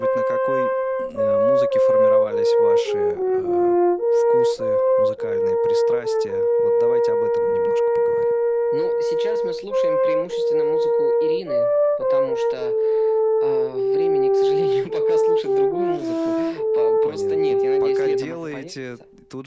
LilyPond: \new Staff \with { instrumentName = "horn" } { \time 4/4 \tempo 4 = 105 c''2 cis''4 c''4 | ais'4 gis'8 fis'8 f'4 ais'4 | c''4 ais'4. a'8 ais'4~ | ais'1~ |
ais'4 c''4 ais'2 | d''4 c''8 ais'8 a'2 | g'2 a'4 g'8 f'8 | e'4 a'4 g'2 | }